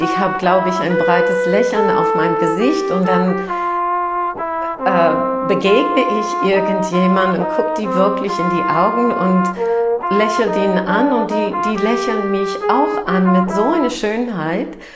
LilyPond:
\new Staff \with { instrumentName = "trombone" } { \time 4/4 \tempo 4 = 138 fis'4 e'4 b'2 | a'2 g'4 a'8 g'8 | f'2 e'4 c'4~ | c'4 f'2 dis'4 |
f'4 dis'4 c'4 f'4~ | f'2 ais4 f'4 | dis'4 d'4 dis'8 f'8 g'4~ | g'4 gis'4 g'8 f'8 e'4 | }